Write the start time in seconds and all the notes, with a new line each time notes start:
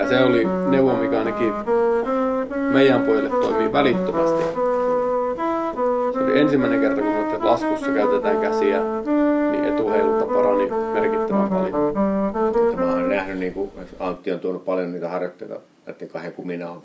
0.01 C#4
0.42 F#3
0.84 C#3
1.23 G#3
1.65 A#3
2.04 C4
2.49 C#4
3.29 B3
3.49 A3
3.72 G#3
3.91 F#3
4.11 E3
4.53 B3
5.36 E4
5.74 B3
6.12 C4
6.57 C#4
6.99 D#4
7.39 E4
7.59 D#4
7.80 C#4
8.00 B3
8.21 A3
9.04 D4
9.85 A3
10.26 B3
10.69 A3
11.29 G3
11.49 F#3
11.71 D3
11.93 G3
12.32 A3
12.52 A#3
12.76 C4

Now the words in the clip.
Ja se oli neuvo, mikä ainakin meidän pojille toimii välittömästi. Se oli ensimmäinen kerta, kun sanottiin, että laskussa käytetään käsiä, niin etuheilunta parani merkittävän paljon. Että mä oon nähnyt, niin kuin Antti on tuonut paljon niitä harjoitteita näiden kahden kuminaan